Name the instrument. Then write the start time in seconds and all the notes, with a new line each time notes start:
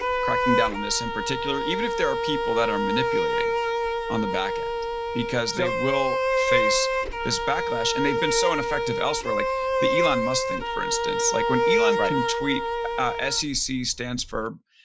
violin
0.00 B4
0.73 A#4
5.65 C5
7.11 A#4
9.23 C5
10.59 A#4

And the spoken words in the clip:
cracking down on this in particular, even if there are people that are manipulating on the back end, because so, they will face this backlash and they've been so ineffective elsewhere like the elon musk thing for instance like when elon right. can tweet uh, sec stands for